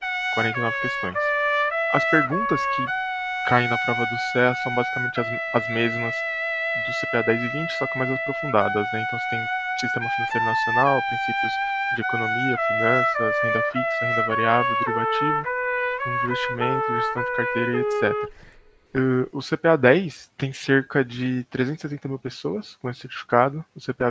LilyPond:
\new Staff \with { instrumentName = "trumpet" } { \time 4/4 \tempo 4 = 105 fis''4 cis''4 d''4 e''4 | cis''4 fis''2.~ | fis''4 e''2.~ | e''2. fis''4~ |
fis''4. g''8 a''4 g''4~ | g''4 fis''4 e''4 d''4 | e''4 cis''4 a'4 b'4 | cis''8 b'8 a'4 b'4 gis'4 | }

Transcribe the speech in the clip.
49 questões. As perguntas que caem na prova do CEA são basicamente as, as mesmas do CPA 10 e 20, só que mais aprofundadas, né? Então você tem sistema financeiro nacional, princípios de economia, finanças, renda fixa, renda variável, derivativo, fundo de investimento, gestão de carteira e etc. Uh, o CPA 10 tem cerca de 370 mil pessoas com esse certificado, o CPA